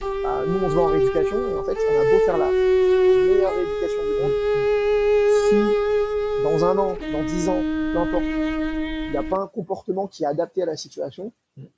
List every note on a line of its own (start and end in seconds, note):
0.01 1.75 G4
1.75 2.32 A4
2.32 3.46 F#4
3.46 6.96 G#4
7.01 9.34 D#4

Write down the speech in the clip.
bah, nous, on se va en rééducation et en fait, on a beau faire la la meilleure rééducation du monde. Mm, mm. Si dans un an, dans dix ans, peu importe, il n'y a pas un comportement qui est adapté à la situation, Mm.